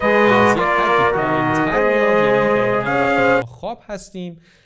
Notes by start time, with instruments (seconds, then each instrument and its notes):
0.00 cello G#3, trombone G#4, horn B4, trumpet D#5
0.29 trombone F#4
0.57 cello A#3, trombone F4, horn A#4, trumpet D5
1.12 cello D#3, trombone F#4, trumpet D#5
1.70 cello G#3, trombone G#4, horn C5
2.85 cello C#4, horn C#5, trumpet F5
3.15 horn C5